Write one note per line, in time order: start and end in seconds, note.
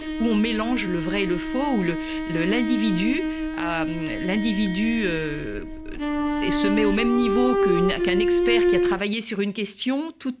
0.00 5.98 D#4
5.98 6.96 D4
6.96 7.96 G4
7.97 8.97 F4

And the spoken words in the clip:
où on mélange le vrai et le faux, où l'individu, l'individu euh, et se met au même niveau qu'un expert qui a travaillé sur une question, tout,